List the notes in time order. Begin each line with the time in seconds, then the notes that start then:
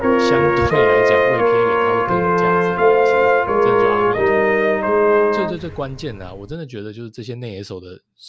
0.00 C4 F4 A#4 C#5
0.38 A#3
0.69 A3 F4 C5 D#5
1.37 A#3 A#4 C#5
2.07 F3 A4 C5
2.77 A3 C5 F5
3.45 G#3 A#4 C#5
3.99 G#4
4.13 G3 D#4 A#4 D#5
4.82 G#3 G#4 C5